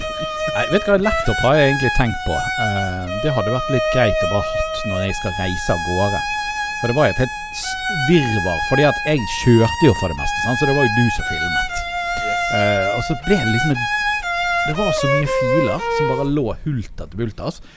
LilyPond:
\new Staff \with { instrumentName = "violin" } { \time 4/4 \tempo 4 = 118 dis''2 e''8 fis''8 gis''4 | fis''2 dis''2~ | dis''2 gis''2~ | gis''2. fis''4 |
gis''2 ais''2 | gis''2 fis''4 f''4~ | f''2 fis''4 gis''4 | f''4 dis''8 cis''8 c''4 ais'4 | }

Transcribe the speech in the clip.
Nei, vet du hva, laptop har jeg egentlig tenkt på. Eh, det hadde vært litt greit å bare hatt når jeg skal reise av gårde. For det var et helt virvar. Fordi at jeg kjørte jo for det meste, sant? så det var jo du som filmet. Yes. Eh, og så ble det liksom et Det var så mye filer som bare lå hulter til bulters,